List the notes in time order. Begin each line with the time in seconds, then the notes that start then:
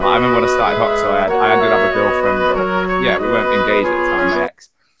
0.00 B3 F#4 B4 D#5
0.61 G#3 G#4 E5
1.25 A#3 F#4 C#5 F#5
1.59 E5
1.91 B3 D#5
2.23 B4
2.54 F#3 A#4 C#5
2.88 C#5
3.18 B3 B4 D#5
3.81 F4 G#4 C#5
4.15 C#4
4.31 B3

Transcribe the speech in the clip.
Like, I remember when I started Hoxo, I had I did have a girlfriend, or yeah, we weren't engaged at the time. My ex,